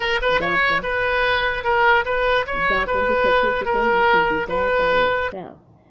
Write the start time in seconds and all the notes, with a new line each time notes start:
0.00 A#4
0.21 B4
0.40 C#5
0.82 B4
1.63 A#4
2.05 B4
2.46 C#5
2.86 B4
3.65 A#4
4.49 B4